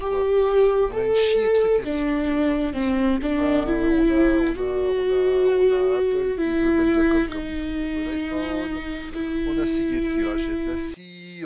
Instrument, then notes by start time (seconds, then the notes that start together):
viola
0.00 G4
0.92 A4
1.84 D4
2.73 C4
3.22 D4
3.66 E4
4.55 F#4
6.37 E4
7.28 D#4
9.14 E4